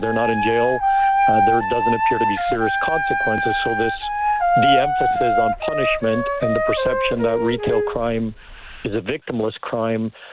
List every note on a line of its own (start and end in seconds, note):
0.00 0.80 G#5
0.80 1.59 G5
1.59 2.36 A5
2.36 2.56 F5
2.59 3.99 G5
4.00 4.40 G#5
4.40 4.79 F5
4.79 5.15 F#5
5.15 5.55 F5
5.60 6.00 D#5
6.00 6.40 C#5
6.40 6.76 D#5
6.76 7.16 C5
7.18 7.58 A#4
7.58 7.98 G#4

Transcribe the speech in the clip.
They're not in jail. Uh, there doesn't appear to be serious consequences. So this de-emphasis on punishment and the perception that retail crime is a victimless crime